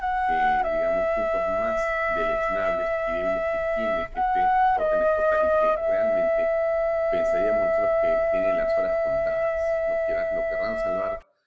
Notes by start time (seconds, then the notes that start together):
0.00 F#5
0.63 E5
4.14 F#5
4.77 D#5
5.75 E5